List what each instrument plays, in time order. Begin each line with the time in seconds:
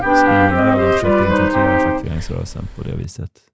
0.00 bassoon B3, clarinet D4, oboe G4, flute G5
0.26 flute F5
0.48 bassoon C4, clarinet C4
0.55 flute D#5
0.77 clarinet G4, oboe C5
1.01 bassoon G3, clarinet F4, oboe B4, flute D5
1.26 clarinet D#4, flute C5
1.51 bassoon C3, oboe G4